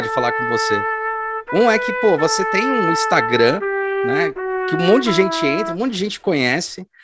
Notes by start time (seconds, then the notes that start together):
0.00 A4
1.47 B4
2.17 A4
3.60 G4
4.36 F#4
5.06 E4